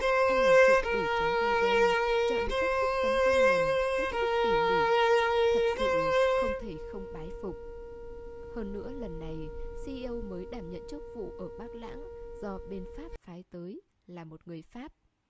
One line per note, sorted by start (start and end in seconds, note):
0.00 0.82 C5
0.83 2.47 A#4
2.49 4.11 C5
4.11 5.76 A#4
5.77 6.59 C5
6.59 13.16 A#4